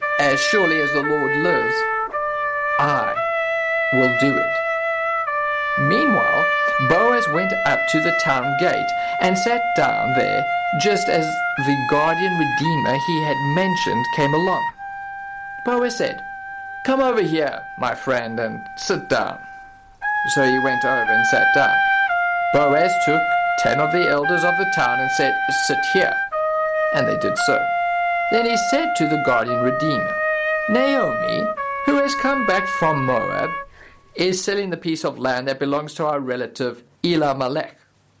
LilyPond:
\new Staff \with { instrumentName = "trumpet" } { \time 4/4 \tempo 4 = 57 d''4 a'4 d''4 e''4~ | e''4 d''2 e''4 | f''2. gis''4 | ais''2 g''2~ |
g''2. gis''4 | g''4 f''2 g''4~ | g''4 dis''4 f''2 | dis''2 cis''2 | }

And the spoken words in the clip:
as surely as the Lord lives, I will do it. Meanwhile, Boaz went up to the town gate and sat down there just as the guardian redeemer he had mentioned came along. Boaz said, Come over here, my friend, and sit down. So he went over and sat down. Boaz took ten of the elders of the town and said, Sit here. And they did so. Then he said to the guardian redeemer, Naomi, who has come back from Moab, is selling the piece of land that belongs to our relative Elimelech.